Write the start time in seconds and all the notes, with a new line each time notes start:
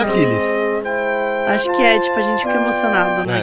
0.00 G#3 C4 G#4 D#5
0.81 E4 C5 G5
1.63 F4 A5
2.42 B3 D5 G5